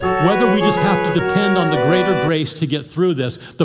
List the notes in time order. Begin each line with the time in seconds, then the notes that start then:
0.00 F#3 F#4 A4 C#5
0.29 B4
0.57 F3 G#4 C#5
0.75 B4
1.17 F#3 F#4 A#4
1.72 B3 B4 D5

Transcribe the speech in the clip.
whether we just have to depend on the greater grace to get through this, the